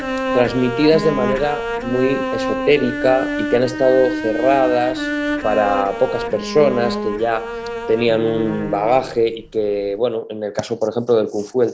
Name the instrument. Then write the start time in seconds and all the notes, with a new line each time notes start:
cello
0.00 C4
0.47 A#3
0.92 G#3
1.38 A#3
1.81 C4
2.74 D4
3.62 D#4
4.96 D4
5.41 C4
5.86 A#3
6.31 G#3
7.19 A#3
8.08 D#3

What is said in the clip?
transmitidas de manera muy esotérica y que han estado cerradas para pocas personas que ya tenían un bagaje y que, bueno, en el caso, por ejemplo, del Kung Fu, el